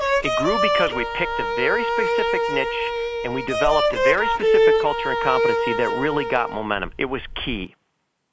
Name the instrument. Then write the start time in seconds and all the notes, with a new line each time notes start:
violin
0.00 C#5
0.24 D#5
0.44 D5
0.90 A#4
3.48 D#5
3.70 D5
3.94 C5
4.17 A#4
4.41 A4
4.84 A#4